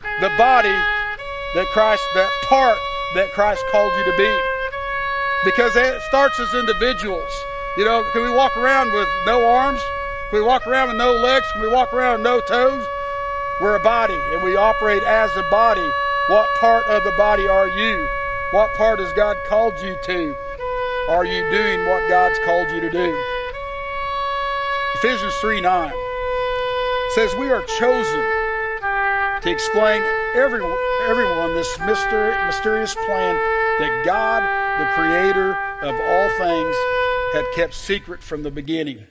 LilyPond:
\new Staff \with { instrumentName = "oboe" } { \time 4/4 \tempo 4 = 51 gis'4 cis''2 c''4 | cis''4 dis''4 cis''2~ | cis''4 dis''4 cis''2~ | cis''1~ |
cis''4. b'8 a'4. b'8 | cis''2 b'4. a'8~ | a'8 g'8 a'4 b'4 g'4 | a'4 g'4. a'8 b'4 | }